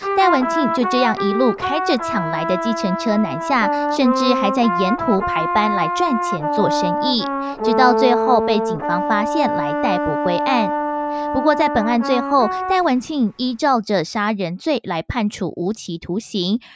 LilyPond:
\new Staff \with { instrumentName = "trombone" } { \time 4/4 \tempo 4 = 150 g'8 f'8 e'4 fis'4 g'4 | fis'4 e'2.~ | e'4 d'4 c'4. f'8~ | f'8 e'8 f'2. |
d'2 cis'4 a4~ | a2 d'2~ | d'1~ | d'2 cis'4 fis'4 | }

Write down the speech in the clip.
戴文庆就这样一路开着抢来的计程车南下，甚至还在沿途排班来赚钱做生意，直到最后被警方发现，来逮捕归案。不过，在本案最后，戴文庆依照着杀人罪来判处无期徒刑，